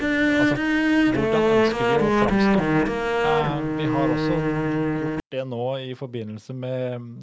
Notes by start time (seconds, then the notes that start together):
0.00 D4
0.56 D#4
1.16 A3
1.71 A#3
1.99 G#3
2.29 G3
2.58 D#3
2.86 A#3
3.46 D#3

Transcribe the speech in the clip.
Altså, hvordan ønsker vi å framstå? Eh, vi har også gjort det nå i forbindelse med